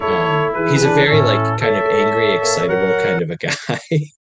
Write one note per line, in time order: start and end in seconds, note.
0.00 0.55 A3
0.00 0.80 E4
0.00 0.53 A4
0.00 0.52 C#5
0.53 1.08 E3
0.53 1.07 G#4
0.53 1.06 B4
0.82 1.07 D4
1.06 1.62 A2
1.06 1.59 C#4
1.06 1.59 E4
1.06 1.60 A4
1.59 2.41 A3
1.59 2.66 A4
1.59 3.19 C#5
1.59 2.68 E5
2.41 2.66 A#3
2.66 3.19 F#3
2.66 3.19 A#4
2.66 3.19 F#5